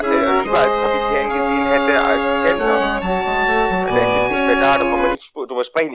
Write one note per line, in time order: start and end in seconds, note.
0.00 0.43 C#4
0.00 0.23 E4
0.00 0.21 G#4
0.00 0.43 E5
0.23 0.44 F#4
0.23 0.46 A#4
0.43 1.29 G#3
0.43 2.58 G#4
0.43 1.29 C5
0.43 1.28 D#5
1.28 2.57 C#4
1.28 3.86 C#5
1.28 2.57 F5
2.57 2.79 A3
2.57 3.01 C#4
2.57 3.00 F#5
2.80 3.01 G#3
3.00 3.23 F#3
3.00 4.73 F#4
3.00 3.86 A5
3.25 3.46 G#3
3.46 3.68 A3
3.69 3.89 F#3
3.86 4.29 B3
3.86 4.29 D5
3.86 5.15 G#5
4.29 4.72 C#4
4.29 4.95 C#5
4.73 5.15 C#3
4.73 5.15 F4
4.96 5.15 B4